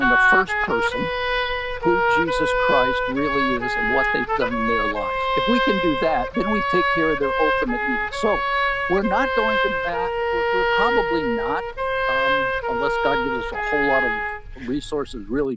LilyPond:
\new Staff \with { instrumentName = "oboe" } { \time 4/4 \tempo 4 = 133 fis'4 gis'8 ais'8 b'2 | ais'4 b'2 cis''4 | gis'4. a'16 b'16 cis''4 c''4~ | c''2 cis''2 |
c''4 gis'4 cis''2 | c''2 ais'2~ | ais'2 c''2 | ais'2 gis'2 | }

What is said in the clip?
in the first person who Jesus Christ really is and what they've done in their life. If we can do that, then we take care of their ultimate needs. So we're not going to, ma- we're probably not, um, unless God gives us a whole lot of resources really